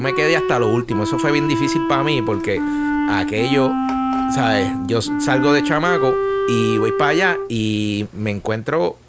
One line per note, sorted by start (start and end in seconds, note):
0.00 0.83 F#4
0.87 2.51 E4
2.51 3.33 D4
3.33 5.00 C4
5.03 5.83 D4
5.83 7.50 G4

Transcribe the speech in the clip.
me quedé hasta lo último. Eso fue bien difícil para mí porque aquello, ¿sabes? Yo salgo de chamaco y voy para allá y me encuentro